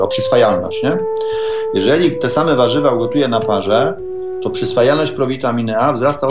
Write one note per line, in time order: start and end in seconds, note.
0.00 0.65 C5
0.65 1.97 A4
1.98 3.29 B4
3.31 3.62 A4
3.62 3.94 G4
3.94 5.26 F#4